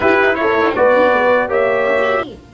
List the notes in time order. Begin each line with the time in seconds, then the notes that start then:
0.00 E4 G4 B4
0.35 A4 C#5
0.75 B3 F#4 B4 D5
1.48 A#3 G4 C#5 E5